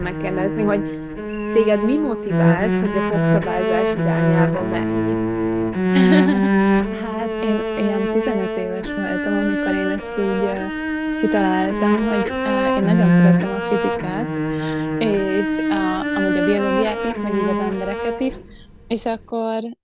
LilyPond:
\new Staff \with { instrumentName = "cello" } { \time 4/4 \tempo 4 = 105 dis2 gis2 | e8 fis8 gis8 e8 a4 e4 | a,2 fis4 g4 | a2.~ a8 d'8~ |
d'4. ais4 dis'4.~ | dis'8 gis8 ais8 c'4 f4 ais8~ | ais8 dis2 dis'4. | d'4 c'8 ais8 gis4 ais4 | }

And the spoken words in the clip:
megkérdezni, hogy téged mi motivált, hogy a fogszabályzás irányába menj? hát én ilyen 15 éves voltam, amikor én ezt így kitaláltam, hogy uh, én nagyon szerettem a fizikát, és uh, amúgy a biológiát is, meg így az embereket is, és akkor